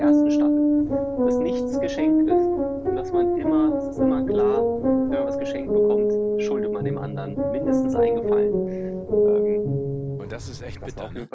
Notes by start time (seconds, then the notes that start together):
0.00 D4
0.89 C#4
1.17 B3
1.72 C#4
1.97 D#4
2.30 F4
2.56 C#4
2.85 F#4
3.12 F4
3.43 D#4
3.67 C#4
3.98 C4
4.27 G#3
4.52 A#3
4.82 C4
5.09 C#4
5.67 G#3
6.80 C#3
7.36 C#4
7.65 C4
7.95 A#3
8.23 G#3
8.50 F#3
9.09 G#3
9.65 C#3